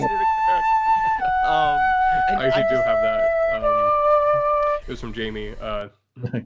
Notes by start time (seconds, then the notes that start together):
0.00 A5
1.18 F#5
2.40 E5
3.61 D5